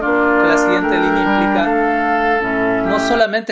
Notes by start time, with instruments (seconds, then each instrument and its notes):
0.00 bassoon A#3, clarinet D4, oboe F4, flute D5
0.79 bassoon A3, oboe A#4, flute G5
1.24 bassoon G3
1.61 bassoon A3, oboe A4, flute F5
2.40 bassoon A2, clarinet C#4, flute E5
2.83 oboe G4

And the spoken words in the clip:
Entonces la siguiente línea implica no solamente